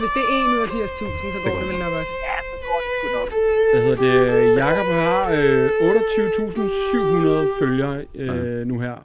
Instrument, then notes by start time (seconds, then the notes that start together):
viola
0.00 D5
0.69 C5
2.62 B4
3.31 A4
3.97 G4
4.28 A4
4.60 B4
5.24 A4
6.56 G4